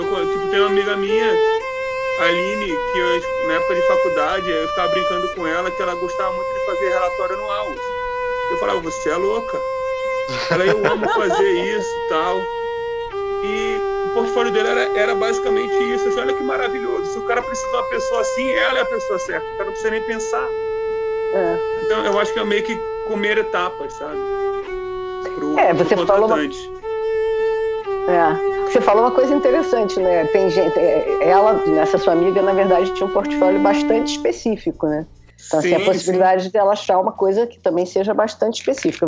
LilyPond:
\new Staff \with { instrumentName = "violin" } { \time 4/4 \tempo 4 = 56 g'4 a'8 c''4 b'8 c''4 | d''4 c''2~ c''16 b'8.~ | b'16 c''2 ais'4.~ ais'16~ | ais'16 g'2.~ g'8.~ |
g'16 c''4.~ c''16 a'2~ | a'2~ a'8 g'8 fis'4~ | fis'4 a'4 g'4 fis'4 | a'4 g'4 fis'4 d'4 | }